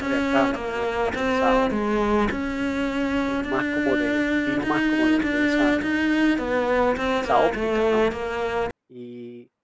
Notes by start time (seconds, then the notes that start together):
0.00 C#4
0.54 A#3
1.14 C4
1.70 G#3
2.30 C#4
3.44 D4
4.63 D#4
5.22 D4
5.81 D#4
6.38 B3
6.96 C4
7.24 A#3
7.54 A3
8.11 A#3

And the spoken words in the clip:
redactada, la manera en la que está pensado, eh, es más como de, vino más como desde esa, desde esa óptica, ¿no? Y